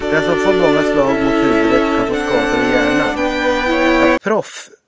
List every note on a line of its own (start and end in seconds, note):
0.00 1.04 D4
0.00 1.04 F#4
0.00 3.16 A4
0.00 1.06 D5
1.06 2.08 C#4
1.06 2.09 E4
1.06 2.12 E5
2.08 3.13 C4
2.08 3.66 D4
2.08 3.16 F#5
3.14 4.18 B3
3.14 3.69 B4
3.14 4.18 G5
3.66 4.18 E4
3.66 4.18 C#5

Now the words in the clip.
Den som får många slag mot huvudet kan få skador i hjärnan. Att proff,